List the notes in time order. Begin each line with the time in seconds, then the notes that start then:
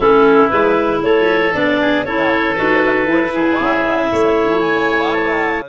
0.00 A3 C#4 E4 A4
0.49 G#3 E4 B4
1.02 A3 A4 C#5
1.53 B3 D4 D5
1.80 G#4
2.04 C#4 E4 A4 C#5
2.55 D#4 F#4 B4
3.06 E4
3.33 G#4
3.60 C#4 E5
4.11 A3 C#5
4.60 G#5
5.12 A5